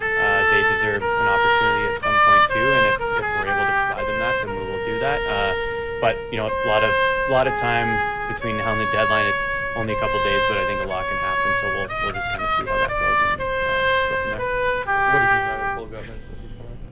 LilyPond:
\new Staff \with { instrumentName = "oboe" } { \time 4/4 \tempo 4 = 121 a'2 ais'2 | d''4 c''4 ais'8 gis'8 g'4 | c''4 ais'2.~ | ais'4 c''2 gis'4~ |
gis'4 cis''2. | c''2 cis''2 | dis''8 f''8 dis''8 c''8 d''4 c''4~ | c''4 b'4 g'2 | }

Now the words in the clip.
uh, they deserve an opportunity at some point too. And if, if we're able to provide them that, then we will do that. Uh, but, you know, a lot of, a lot of time between now and the deadline. It's only a couple days, but I think a lot can happen. So we'll we'll just kind of see how that goes and then uh, go from there. What have you thought of Cole Guttman since he's come out?